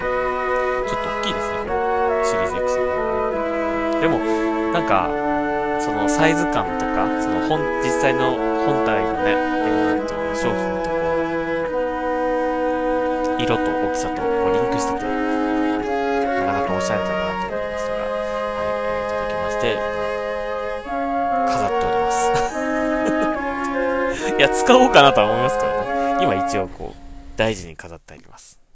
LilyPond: <<
  \new Staff \with { instrumentName = "flute" } { \time 4/4 \tempo 4 = 72 dis''4 e''4 fis''8 e''8 dis''4 | e''4 cis''4 fis''2~ | fis''4 gis''4 fis''2 | gis''2 fis''2~ |
fis''2. f''4 | dis''8. ais''16 dis''2.~ | dis''4 f''4 fis''4 gis''4~ | gis''4 fis''2 f''4 | }
  \new Staff \with { instrumentName = "flute" } { \time 4/4 b'2 cis''4 b'4~ | b'4 a'2.~ | a'4 gis'4 cis''4 b'4~ | b'1~ |
b'4 ais'4 gis'4. cis''8~ | cis''4 c''2.~ | c''4 cis''2 dis''4 | cis''8 c''8 ais'4 c''4 cis''4 | }
  \new Staff \with { instrumentName = "cello" } { \time 4/4 fis'4 gis'4 fis'2 | e'2 d'2 | dis'4 e'2 dis'4 | e'2 dis'2~ |
dis'4 cis'4 dis'4 gis'8 fis'16 gis'16 | ais'4 gis'2.~ | gis'2 ais'4 dis'4 | f'4 fis'4 gis'2 | }
  \new Staff \with { instrumentName = "bassoon" } { \time 4/4 b4 gis4 ais4 b8 a8 | gis4 a4 d4 d'4 | c'4 b4 a4 b8 a8 | gis8 fis8 e4 b2~ |
b4 ais4 c'4 cis'4 | fis4 gis2.~ | gis4 cis'8 c'8 ais4 c'4 | cis'4 dis'4 gis4 cis'4 | }
>>